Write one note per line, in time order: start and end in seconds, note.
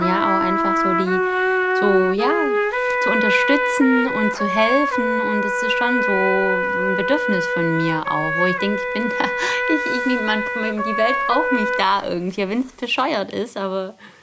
0.00 1.06 E4
1.06 2.15 F#4
2.18 2.71 G#4
2.71 3.80 B4
3.80 4.07 A#4
4.07 4.34 B4
4.38 4.91 C#5
4.91 8.04 B4
8.04 8.58 C#5
8.58 10.76 B4
10.77 11.30 C#5
11.30 11.84 B4